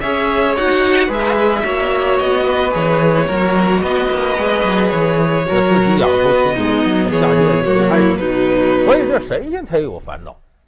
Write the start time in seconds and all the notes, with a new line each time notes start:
0.00 C#4 G#4 C#5 E5
0.56 D#4 F#4 F#5
1.07 G#3 G#4 B4 E5
1.63 A#3 F#4 C#5
2.19 B3 D#5
2.43 B4
2.70 E3 G#4 C#5
3.27 F#3 F#4 A#4
3.81 B3 B4 D#5
4.10 A#3
4.37 G#3 G#4
4.63 F#3
4.89 E3 C#5
5.45 F#3 F#4 A#4
6.00 B3 B4 D#5
6.54 G#3 B3 D#4
6.84 F#3
7.09 E3 G#4 C#5
7.64 F#3 A#3 F#4
7.90 E4
8.17 B2 F#3 D#4 B4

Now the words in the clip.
我的仙丹！呃，自己养头青牛，还下界去危害去了。所以这神仙他也有烦恼，